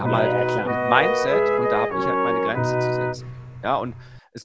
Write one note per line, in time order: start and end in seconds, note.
0.00 0.62 B2
0.00 0.63 D#4
0.00 0.63 F#4
0.00 0.66 B4
0.62 0.94 B3
0.62 1.29 F#4
0.62 1.89 B4
0.62 1.27 D#5
0.97 1.28 A#3
1.27 1.91 G#3
1.27 1.90 G#4
1.27 1.58 E5
1.63 1.90 D#5
1.90 2.55 F#3
1.90 2.53 C#4
1.90 2.53 A#4
1.90 2.53 C#5
2.53 3.19 B2
2.53 3.17 D#4
2.53 3.16 F#4
2.53 3.16 B4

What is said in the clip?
haben ja, halt ja, klar. diesen Mindset und da habe ich halt meine Grenze zu setzen. Ja, und es